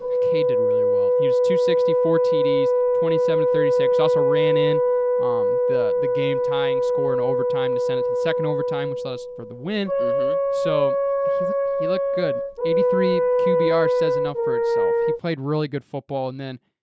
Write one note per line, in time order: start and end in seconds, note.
0.00 9.85 B4
9.85 12.54 C#5
12.57 14.34 B4
14.34 15.20 A#4